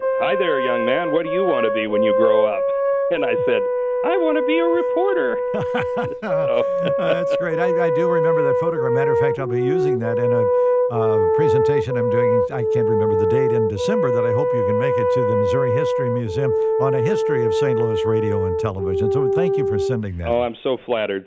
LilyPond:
\new Staff \with { instrumentName = "horn" } { \time 4/4 \tempo 4 = 96 c''2 cis''4 c''4 | cis''4 b'2.~ | b'2 cis''2 | b'2 ais'4 fis'4 |
b'4. a'4. b'4 | a'2 b'2~ | b'2 a'2~ | a'2 g'2 | }